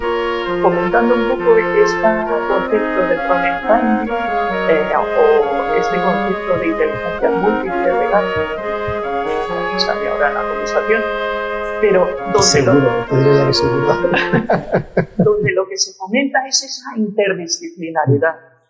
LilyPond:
<<
  \new Staff \with { instrumentName = "flute" } { \time 4/4 \tempo 4 = 133 cis''4 c''4 cis''4 c''4~ | c''4 cis''4 dis''4 f''4 | fis''4 f''4 dis''2 | f''2 dis''2 |
fis''4 f''4 dis''2 | f''8 fis''8 gis''4 dis''2~ | dis''2. f''4 | cis''4 dis''4 cis''4 c''4 | }
  \new Staff \with { instrumentName = "oboe" } { \time 4/4 ais'4. a'8 ais'4 a'4~ | a'4 ais'4 gis'2~ | gis'4 cis''2 c''4 | cis''2. c''4 |
ais'4 gis'8 cis''4. c''4 | cis''2. c''4~ | c''2. cis''4 | f'4 c''4 ais'4. a'8 | }
  \new Staff \with { instrumentName = "clarinet" } { \time 4/4 f'1~ | f'2 dis'4 cis'4 | dis'4 ais'8 gis'8 ais'4 gis'4~ | gis'1 |
cis'8 dis'8 f'8 fis'16 gis'16 ais'4 gis'4~ | gis'1~ | gis'1 | ais'4 f'2. | }
  \new Staff \with { instrumentName = "bassoon" } { \time 4/4 ais4 f4 ais4 f4~ | f4 ais8 c'4. cis'4 | c'4 ais8 gis8 fis4 gis4 | cis8 dis8 f8 g8 gis2 |
ais8 c'8 cis'8 ais8 fis8 dis8 gis4 | cis8 dis8 f8 fis8 gis2~ | gis2. cis8 cis'8 | c'8 ais8 a4 ais4 f4 | }
>>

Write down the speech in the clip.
Comentando un poco este concepto de problem finding eh, o este concepto de inteligencias múltiples de Garner, que sale ahora en la conversación, pero donde seguro, te digo ya que seguro. donde lo que se fomenta es esa interdisciplinaridad